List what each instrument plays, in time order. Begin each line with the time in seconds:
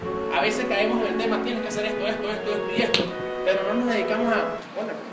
0.00 double bass F#3, viola A3, horn C#4, clarinet F#4
0.39 double bass G#3, viola B3
0.78 double bass A3, viola C#4, horn F#4
1.52 double bass G#3, viola B3, horn G#4, clarinet B4
2.30 double bass F#3, viola F#4, horn A#4, clarinet C#5
3.06 double bass B3, horn B4, clarinet D#5
3.82 double bass A#3, viola G#4, clarinet E5
4.22 double bass G#3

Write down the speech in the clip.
a veces caemos en el tema, tienes que hacer esto, esto, esto, esto y esto, pero no nos dedicamos a, bueno,